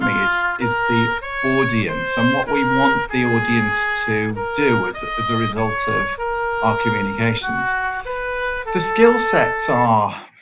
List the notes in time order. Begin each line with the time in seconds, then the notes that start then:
0.00 F4
0.60 A#4
1.21 C#5
1.87 C5
2.46 A#4
3.09 G#4
4.35 A#4
4.93 D#5
5.56 C#5
6.17 A#4
7.41 F#4
8.05 B4
8.65 A4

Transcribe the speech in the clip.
me is is the audience and what we want the audience to do as, as a result of our communications the skill sets are